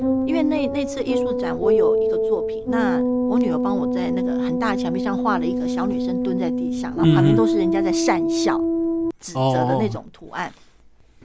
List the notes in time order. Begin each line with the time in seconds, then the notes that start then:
0.00 C4
0.53 C#4
1.07 B3
1.60 A3
2.65 B3
6.96 E4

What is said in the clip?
因为那那次艺术展我有一个作品，那我女儿帮我在那个很大的墙壁上画了一个小女生蹲在地上，然后旁边都是人家在讪笑、指责的那种图案。